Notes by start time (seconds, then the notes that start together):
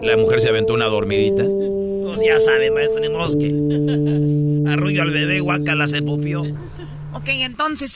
0.00 A3
1.08 G3
2.14 A3
3.25 D3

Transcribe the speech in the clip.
la mujer se aventó una dormidita. Pues ya sabe, maestro, ni modo que. Arrullo al bebé, guacala, se popió. Ok, entonces,